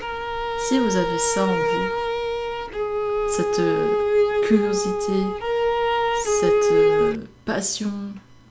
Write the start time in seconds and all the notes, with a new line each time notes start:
0.00 A#4
2.73 G#4
5.40 A#4
6.25 G#4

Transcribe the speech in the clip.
Si vous avez ça en vous, cette euh, curiosité, cette euh, passion,